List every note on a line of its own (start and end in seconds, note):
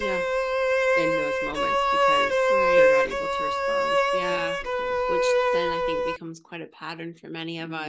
0.00 1.52 C5
1.55 2.30 C#5
2.30 3.07 C5
3.09 4.63 C#5
4.64 6.16 B4